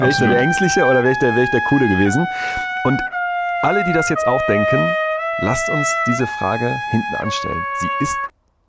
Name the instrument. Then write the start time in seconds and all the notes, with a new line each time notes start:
trumpet
0.00 G5
1.03 G#5
2.05 F#5
3.11 F5
4.15 D#5
5.18 E5
6.19 G#5
7.23 C#5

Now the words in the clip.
Wäre ich so der Ängstliche oder wäre ich, der, wär ich der Coole gewesen? Und alle, die das jetzt auch denken, Lasst uns diese Frage hinten anstellen. Sie ist